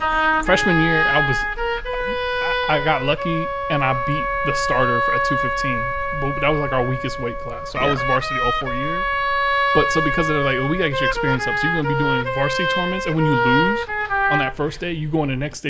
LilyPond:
\new Staff \with { instrumentName = "oboe" } { \time 4/4 \tempo 4 = 132 dis'4 gis'2~ gis'8 ais'8 | b'2. cis''4~ | cis''1~ | cis''1~ |
cis''4 dis''8 cis''8 dis''4 cis''4~ | cis''1 | c''8 ais'8 gis'4 ais'4 c''4~ | c''4 ais'4. gis'8 g'4 | }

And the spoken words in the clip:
freshman year, I was, I, I got lucky and I beat the starter for, at 215. But that was like our weakest weight class. So I was varsity all four years. But so because they're like, oh, we gotta get your experience up. So you're gonna be doing varsity tournaments, and when you lose on that first day, you go on the next day.